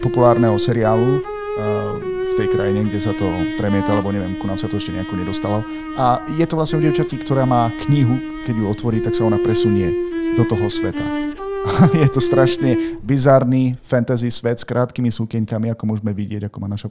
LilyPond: \new Staff \with { instrumentName = "viola" } { \time 4/4 \tempo 4 = 148 f'2 fis'4 gis'4~ | gis'4 fis'2 dis'4~ | dis'4 d'4 dis'2~ | dis'1~ |
dis'8 f'4 dis'2~ dis'8~ | dis'2 f'2~ | f'4 e'4 f'8 e'8 d'4 | g'2 f'4 e'4 | }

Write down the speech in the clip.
populárneho seriálu uh, v tej krajine, kde sa to premieta, lebo neviem, ku nám sa to ešte nejako nedostalo. A je to vlastne o dievčati, ktorá má knihu, keď ju otvorí, tak sa ona presunie do toho sveta. je to strašne bizarný fantasy svet s krátkými súkienkami, ako môžeme vidieť, ako má naša